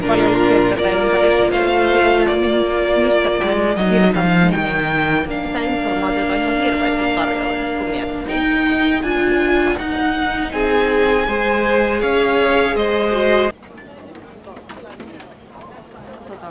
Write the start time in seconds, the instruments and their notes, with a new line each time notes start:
0.00 cello A#2, viola D4, violin F4 A#4
0.75 cello A#3, viola F4, violin A#4 D5
1.51 cello A3, violin C5 F5
2.26 cello A#3, violin A#4 D5
3.42 cello G#3
3.76 cello F#3, viola D#4, violin D#5
4.14 cello F3, violin F5
4.51 cello D#3, violin G5
5.25 cello A#3, viola D4, violin F5
8.26 viola D#4, cello D#4, violin G5
9.02 cello D4, viola F4, violin G#5
9.78 cello D#4, viola D#4, violin F#5
10.51 cello C4, violin G#4 G#5
11.27 cello G#3, viola G#4, violin C5
12.00 cello C#4, violin C#5 F5
12.75 cello G#3, violin C5 D#5
13.11 viola F#4